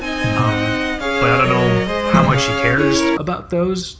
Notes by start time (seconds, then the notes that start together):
0.00 C4 D#4 D#5 G#5
0.46 F#5
0.98 C#4 G#4 C#5 F5
1.43 F#3 A#4 D#5
1.87 G#3 G#4 C5
2.32 C#4 C#5 F5
2.76 E4 G#4 C#5
2.98 A#4